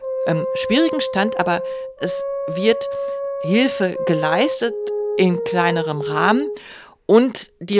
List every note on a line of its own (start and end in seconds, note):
0.00 1.97 C5
1.97 3.93 C#5
3.93 4.59 C5
4.63 5.29 G#4
5.29 5.93 A#4
5.93 6.59 G#4